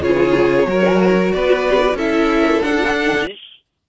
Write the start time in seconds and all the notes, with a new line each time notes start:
0.00 C#3 F4 G#4 C#5
0.66 F#3 F#4 A#4
1.32 B3 B4 D5
1.93 C#4 E4 A4 E5
2.62 D4 F#5